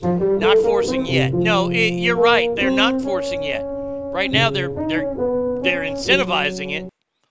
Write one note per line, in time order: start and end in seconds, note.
0.03 0.19 F3
0.19 0.40 G3
0.41 0.62 A3
0.63 0.85 A#3
0.87 1.08 C4
1.08 1.30 C3
1.32 2.15 F3
2.15 2.58 A#3
2.60 3.03 C4
3.03 4.32 C#4
4.32 4.76 C#3
4.76 4.95 D#4
4.95 5.17 C#4
5.17 5.61 B3
5.61 6.04 C#4
6.07 6.89 F#3